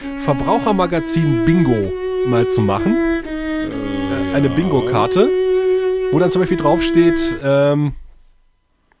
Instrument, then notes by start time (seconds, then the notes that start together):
viola
0.01 C#4
0.92 E4
1.83 F#4
2.76 E4
3.24 D#4
3.71 C#4
4.62 F#4
6.47 E4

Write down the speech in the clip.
Verbrauchermagazin Bingo mal zu machen. Äh, Äh, Eine ja. Bingo-Karte, wo dann zum Beispiel draufsteht, ähm,